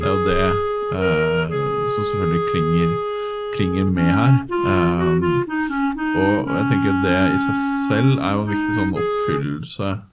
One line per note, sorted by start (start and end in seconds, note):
0.00 0.97 G#4
0.97 1.47 A#4
1.48 3.93 G#4
3.93 4.43 C#4
4.49 4.97 F4
4.97 5.20 F#4
5.20 5.45 F4
5.47 5.68 D#4
5.68 5.93 C#4
5.94 6.43 D#4
6.43 8.42 C#4
8.43 8.92 D#4
8.92 9.42 G#4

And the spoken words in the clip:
Det er jo det uh, som selvfølgelig klinger, klinger med her. Um, og jeg tenker det i seg selv er jo en viktig sånn oppfyllelse